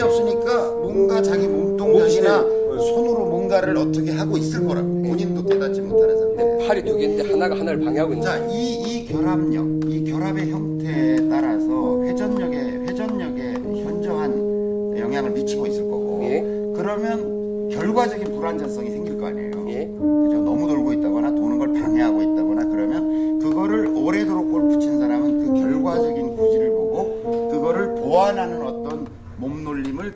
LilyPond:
\new Staff \with { instrumentName = "tuba" } { \time 4/4 \tempo 4 = 66 ais4 g4 a4 ais4 | dis4 f4 g8 a8 ais8 gis8 | g8 dis8 ais4 dis2 | dis'4 b2 gis4~ |
gis1~ | gis2 d'2 | dis'2. d'4 | c'8 ais8 a4 ais2 | }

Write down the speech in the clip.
없으니까 뭔가 자기 몸동작이나 몸 손으로 뭔가를 어떻게 하고 있을 거라고 본인도 깨닫지 못하는 상태. 팔이 두 개인데 하나가 하나를 방해하고 있는 자, 거예요. 이, 이 결합력, 이 결합의 형태에 따라서 회전력에, 회전력에 현저한 영향을 미치고 있을 거고, 예. 그러면 결과적인 불안전성이 생길 거 아니에요. 예. 그죠? 너무 돌고 있다거나 도는 걸 방해하고 있다거나 그러면 그거를 오래도록 골프 친 사람은 그 결과적인 구질을 보고 그거를 보완하는 어떤 몸놀림을